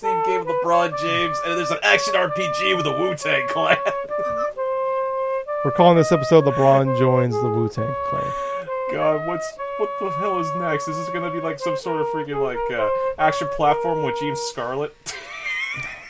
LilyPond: \new Staff \with { instrumentName = "saxophone" } { \time 4/4 \tempo 4 = 132 a'4 b'8 cis''8 d''2 | cis''4 d''2 cis''4~ | cis''4 d''4 c''2 | d''4 dis''4 cis''4 c''4 |
gis'4 cis''2 c''8. cis''16 | dis''4 cis''2.~ | cis''4. c''8 ais'4 gis'8 ais'8 | c''4 cis''4 ais'2 | }